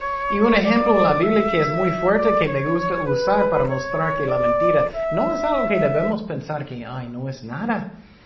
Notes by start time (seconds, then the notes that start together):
0.00 C#5
0.63 D5
1.22 E5
2.14 D5
2.46 C#5
3.06 B4
3.68 C#5
4.27 D5
4.93 E5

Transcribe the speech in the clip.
Y un ejemplo en la Biblia que es muy fuerte que me gusta usar para mostrar que la mentira no es algo que debemos pensar que, ay, no es nada.